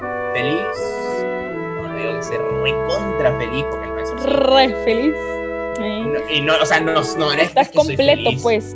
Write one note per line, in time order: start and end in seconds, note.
0.00 0.38 B3
0.00 0.76 F#4
0.00 1.51 B4
0.00 0.75 D5
0.38 0.76 A3
0.75 1.14 G#3
0.75 1.51 B3
0.75 1.88 E5
1.14 1.49 F#3
1.49 2.24 E3
1.49 6.73 E4
1.49 1.88 A4
1.89 2.27 G#4
1.89 2.25 D5
2.25 4.49 A3
2.25 4.48 A4
2.25 4.50 C#5
4.48 5.99 G#3
4.48 5.98 B4
4.48 5.99 E5
5.99 6.75 A3
5.99 7.48 A4
5.99 7.12 C#5
6.73 7.12 G#3
6.73 7.48 F#4
7.12 7.48 F#3
7.12 7.48 D5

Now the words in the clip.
feliz no digo que ser recontra feliz porque no es así. Re feliz. y no, o sea, no, no Estás completo, pues.